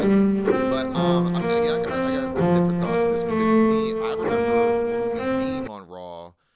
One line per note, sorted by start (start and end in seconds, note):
0.00 0.47 G3
0.50 0.95 C4
0.95 1.40 F3
1.40 1.87 A#3
1.89 2.36 C4
2.39 2.85 F3
2.85 3.29 A#3
3.29 4.24 A3
4.28 5.18 A#3
5.18 5.65 C4